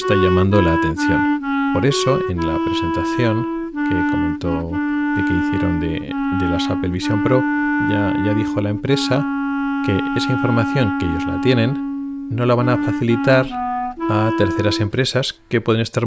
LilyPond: \new Staff \with { instrumentName = "clarinet" } { \time 4/4 \tempo 4 = 129 fis'4 e'4 d'4 cis'4 | fis'4 e'2. | d'4. cis'8 d'2~ | d'4 cis'2 d'4~ |
d'2. cis'4~ | cis'1~ | cis'2. d'4 | cis'4 b4 e'2 | }